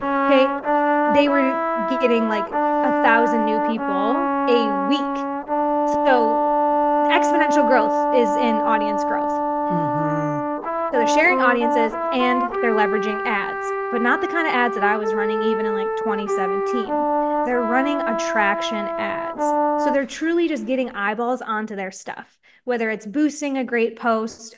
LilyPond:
\new Staff \with { instrumentName = "trombone" } { \time 4/4 \tempo 4 = 96 cis'4 d'4 e'2 | d'2 cis'2~ | cis'8. d'2.~ d'16~ | d'1~ |
d'4 e'8 d'8 c'8 d'8 e'8 f'8 | g'1 | a'2 g'4 d'4 | e'2. d'4 | }